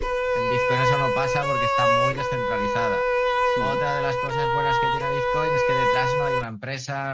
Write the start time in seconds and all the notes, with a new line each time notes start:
0.02 B4
1.42 C#5
2.16 B4
4.29 A#4
5.00 B4